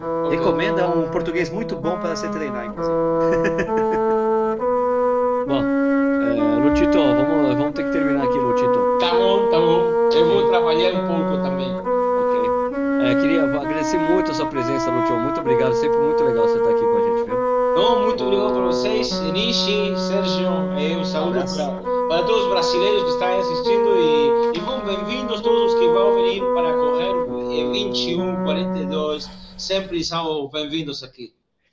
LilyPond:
\new Staff \with { instrumentName = "bassoon" } { \time 4/4 \tempo 4 = 66 e2 gis4 e4 | a4 b4 cis'4 d'4~ | d'8 cis'8 b4 ais2 | fis4 b4 cis'4 dis'4 |
e'4 ais2 b4 | b,4 fis2. | b2 ais4 gis4 | ais4 b4 b,4 fis4 | }